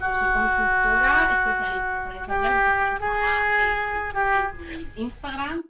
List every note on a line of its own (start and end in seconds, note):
0.00 2.28 F#4
2.28 3.00 G4
3.00 4.14 G#4
4.14 4.52 G4